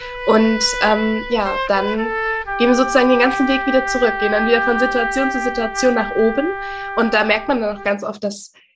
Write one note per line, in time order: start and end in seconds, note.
0.00 1.44 B4
1.44 1.69 C5
1.73 1.97 B4
1.97 2.45 A4
2.45 7.86 G4